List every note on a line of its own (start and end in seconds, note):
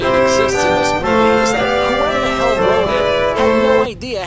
0.00 0.51 C4
0.00 0.52 E4
0.00 1.01 G4
0.00 0.52 C5
0.51 1.02 B3
0.51 1.02 D4
0.51 1.03 G5
1.02 1.54 A3
1.02 1.54 A4
1.02 1.54 C5
1.02 2.09 F5
1.56 2.07 B3
1.56 2.56 G4
1.56 2.34 D5
2.07 2.57 C4
2.07 2.61 E5
2.34 2.86 C5
2.56 2.83 F#3
2.56 2.82 A4
2.56 3.35 D5
2.84 3.35 G#3
2.84 3.86 E4
2.84 3.34 B4
3.34 3.86 A3
3.34 3.86 A4
3.34 3.86 C5